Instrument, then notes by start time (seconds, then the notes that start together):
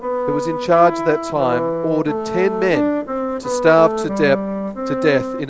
bassoon
0.00 B3
0.69 E4
1.35 E3
2.06 A3
2.70 D4
3.06 C4
3.42 B3
3.75 A3
4.07 G3
4.74 C4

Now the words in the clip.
who was in charge at that time, ordered 10 men to starve to death, to death in